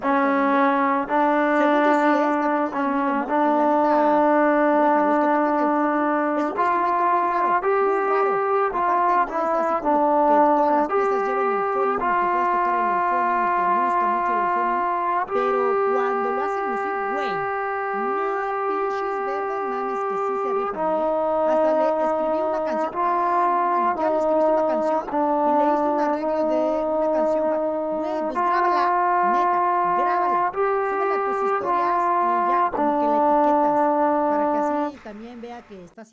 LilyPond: \new Staff \with { instrumentName = "trombone" } { \time 4/4 \tempo 4 = 55 cis'4 d'4. cis'8 d'4~ | d'2 f'4 g'4 | f'8 e'8 d'4 g'4 f'4~ | f'2 g'2~ |
g'2. dis'4~ | dis'4 f'4 dis'4 d'4 | dis'2 f'2 | g'4 f'4 d'2 | }